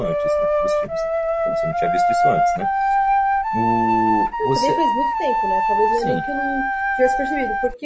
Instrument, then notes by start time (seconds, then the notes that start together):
flute
0.00 D5
0.87 E5
1.72 F5
2.58 G5
3.42 A5
4.31 A#5
5.14 A5
6.00 G5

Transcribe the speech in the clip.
antes, né, dos filmes, né? então você não tinha visto isso antes, né. O, Mas você, também faz muito tempo, né? Talvez não é nem que eu não tivesse percebido. Porque